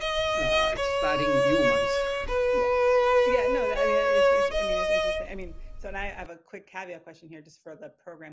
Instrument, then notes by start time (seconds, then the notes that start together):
violin
0.00 D#5
0.76 C#5
2.27 B4
3.75 C#5
4.51 D#5